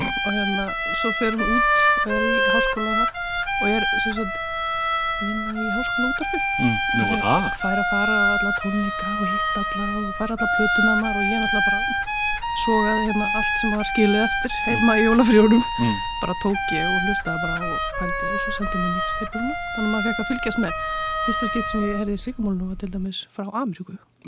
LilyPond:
\new Staff \with { instrumentName = "oboe" } { \time 4/4 \tempo 4 = 87 g''4 e''4 d''4 c''4 | e''8 f''8 g''4 e''2 | f''4 g''2 f''4~ | f''8 dis''2~ dis''8 f''4 |
g''4. gis''8 ais''4 gis''4 | g''4 gis''4 ais''2 | g''4 f''8 dis''8 cis''4 dis''4 | f''2 dis''2 | }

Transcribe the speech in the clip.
og hérna, svo fer hún út og er í háskóla þar og er sem sagt að vinna í háskóla útvarpi Mm. Það. fær að fara á alla tónleika og hitta alla og fær alla plötuna maður og ég náttúrulega bara sogaði hérna allt sem var skilið eftir heima í jólafrjónum Mm. bara tók ég og hlustaði bara á pældi og svo senda mig og svona þannig að maður fekk að fylgjast með fyrsta skipt sem ég herði í Sigumólinu var til dæmis frá Ameríku